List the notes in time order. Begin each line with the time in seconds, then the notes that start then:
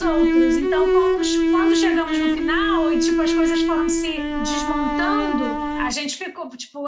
0.02 E4
0.61 F#4
1.17 E4
2.05 D#4
2.38 E4
4.14 D4